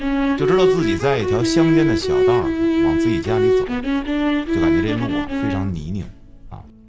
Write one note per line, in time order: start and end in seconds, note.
0.00 0.38 C#4
0.38 0.78 F#4
0.79 0.99 E4
0.99 1.20 G#4
1.21 1.40 F#4
1.40 2.01 E4
2.02 2.42 F#4
2.42 3.24 E4
3.24 3.65 F#4
3.68 3.83 B3
3.83 4.03 C#4
4.05 4.46 D4
4.47 4.87 E4
4.87 4.97 D4
4.98 5.09 C#4
5.09 5.27 D4
5.27 5.68 C#4